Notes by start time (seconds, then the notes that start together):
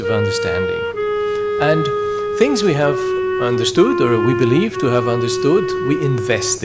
0.00 A#4
0.93 G#4
2.82 F#4
3.73 F4
4.70 F#4